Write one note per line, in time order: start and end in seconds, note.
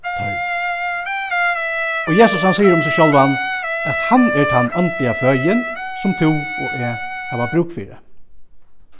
0.03 1.05 F5
1.05 1.30 G5
1.30 1.55 F5
1.55 2.06 E5
2.06 2.58 D5
2.63 3.12 E5
3.12 3.63 F#5
3.63 4.15 E5
4.15 4.67 D5
4.71 5.75 E5
5.75 7.58 F#5